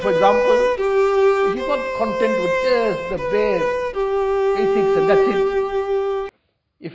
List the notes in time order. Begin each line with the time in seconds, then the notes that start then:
0.00 B4
0.77 G4
1.57 C5
3.18 B4
3.93 G4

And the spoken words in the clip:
for example, so he's not content with just the bare basics and that's it. If